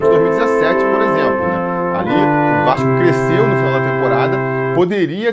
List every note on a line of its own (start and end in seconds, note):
0.00 0.68 A3
0.00 2.07 C4
0.00 1.37 E4
0.00 2.05 A4
0.70 1.39 G3
1.37 2.06 F3
1.37 2.75 F4
2.05 2.75 D3
2.05 2.75 D4
2.05 2.73 B4
2.73 4.82 C3
2.73 4.82 E4
2.73 4.82 G4
2.73 4.80 C5